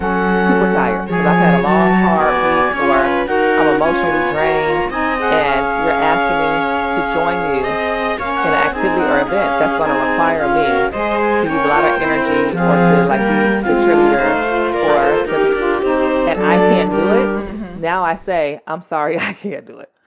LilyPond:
<<
  \new Staff \with { instrumentName = "clarinet" } { \time 4/4 \tempo 4 = 110 fis''2 gis''4 a''4 | gis''2 fis''4 gis''4 | ais''4 gis''8 fis''8 f''2~ | f''2 dis''4 f''16 fis''8. |
gis''8 fis''8 f''4 gis''4 f''4 | dis''8 gis''8 g''2 f''4 | g''4 f''2 d''8 c''8 | ais'4 c''4 d''4 ais'4 | }
  \new Staff \with { instrumentName = "viola" } { \time 4/4 a'2 cis''2 | d''4 cis''8 b'8 ais'4 cis''4~ | cis''4 dis''4 cis''2~ | cis''2 dis''4 cis''4 |
gis'2.~ gis'8 ais'8 | c''4 cis''4 c''8 ais'8 gis'4 | ais'4 f'4 c''4 ais'8 a'8 | g'2 a'4 g'4 | }
  \new Staff \with { instrumentName = "saxophone" } { \time 4/4 cis'2 gis'4 fis'4~ | fis'4 f'4 fis'4 f'4 | fis'8 f'8 dis'8 gis'2~ gis'8~ | gis'2. cis'4 |
dis'4 cis'4 dis'4 f'8 fis'8 | gis'4 cis'8 f'8 e'4 c'4 | ais4 c'8 d'8 dis'8 f'4. | g'8 f'8 dis'4 d'2 | }
  \new Staff \with { instrumentName = "cello" } { \time 4/4 fis2 f4 fis4 | b4 cis'4 dis'4 cis'8 b8 | ais4 c'4 cis'2~ | cis'2 c'4 ais4 |
c'4 cis'4 c'4 cis'4 | gis4 ais4 c'4 f4 | g4 gis4 a4 ais4 | dis'8 d'8 c'4 fis4 g4 | }
>>